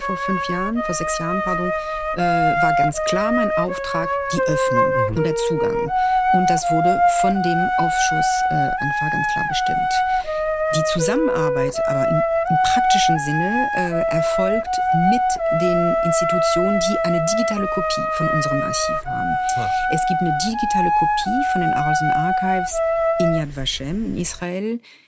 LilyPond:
\new Staff \with { instrumentName = "flute" } { \time 4/4 \tempo 4 = 82 cis''4 dis''2 f''4 | dis''4 cis''4 c''4 ais'4 | fis''4 f''4 fis''2 | gis''4 fis''4 dis''4 b'4 |
e''4 fis''4 gis''4 e''4 | fis''4 e''2. | dis''2 fis''2 | gis''4 fis''2 e''4 | }